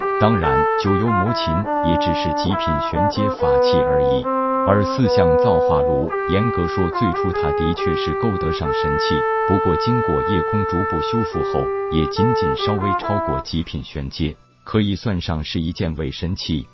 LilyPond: \new Staff \with { instrumentName = "trombone" } { \time 4/4 \tempo 4 = 143 g'4 a'4 g'8 f'8 e'4 | d'2 e'4 d'8 c'8 | b2 c'2 | b2~ b8 g'4.~ |
g'8 f'8 g'8 gis'4 g'4.~ | g'8 a'2.~ a'8~ | a'2. g'4~ | g'4 a'4 g'8 f'8 e'4 | }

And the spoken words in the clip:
当然，九幽魔琴也只是极品玄阶法器而已。而四象造化炉，严格说，最初它的确是够得上神器，不过经过夜空逐步修复后，也仅仅稍微超过极品玄阶，可以算上是一件伪神器。